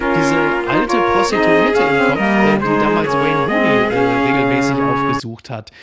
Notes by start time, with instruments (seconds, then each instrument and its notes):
0.00 cello A#3, saxophone C#4, violin F4, trumpet A#4
0.65 saxophone D#4, trumpet C5
0.85 saxophone F4, violin A#4, trumpet C#5
1.28 cello C4, saxophone D#4, violin G#4, trumpet D#5
1.71 saxophone C#4, cello C#4, trumpet F5
1.96 saxophone C4
2.15 cello G3, saxophone A#3, violin A#4, trumpet D#5
2.60 cello G#3, saxophone D#4, violin G#4, trumpet C5
3.03 cello A#3, saxophone C#4, trumpet C#5
3.47 cello G#3, saxophone C4, trumpet D#5
3.90 saxophone C#4, cello C#4, trumpet F5
4.37 cello C#3
4.77 trumpet C#5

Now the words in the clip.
diese alte Prostituierte im Kopf, äh, die damals Wayne Rooney äh, regelmäßig aufgesucht hat.